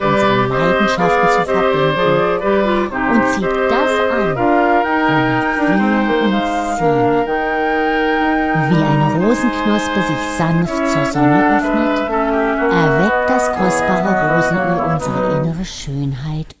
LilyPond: <<
  \new Staff \with { instrumentName = "flute" } { \time 4/4 \tempo 4 = 124 d''4 dis''4 f''4 dis''8 d''8~ | d''2 c''4 dis''4~ | dis''4 f''4 g''2~ | g''4 f''2 g''4~ |
g''2 ais''4 gis''4~ | gis''2 e''4 fis''4 | e''2~ e''16 fis''16 e''8 dis''4 | cis''8 dis''16 e''16 dis''4 cis''4 b'4 | }
  \new Staff \with { instrumentName = "oboe" } { \time 4/4 b'4 c''4 d''4 c''4~ | c''4 b'4 g'4 c''4~ | c''4 ais'2. | c''2 ais'2~ |
ais'2. c''4~ | c''2 cis''4 a'4 | b'4 a'8 g'8 fis'2 | gis'4 fis'4. e'8 dis'4 | }
  \new Staff \with { instrumentName = "clarinet" } { \time 4/4 g'2 gis'4 g'4 | gis'4 g'8 f'8 dis'4 g'4 | gis'8 g'8 f'4 dis'2~ | dis'2 d'4 dis'4~ |
dis'1~ | dis'2 e'4 d'4~ | d'4 cis'2 b4~ | b2 ais4 fis4 | }
  \new Staff \with { instrumentName = "bassoon" } { \time 4/4 g4 c'4 b4 c'4 | f4 g4 c4 c'4~ | c'4 d'4 dis'4. d'8 | c'8 ais8 gis4 ais4 dis4~ |
dis4 dis'4 g4 gis4~ | gis2 cis'4 d'4 | gis4 a4 ais4 b4 | e4 fis8 e8 fis8 e,8 b,4 | }
>>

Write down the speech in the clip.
unseren Leidenschaften zu verbinden und zieht das an, wonach wir uns sehnen. Wie eine Rosenknospe sich sanft zur Sonne öffnet, erweckt das kostbare Rosenöl unsere innere Schönheit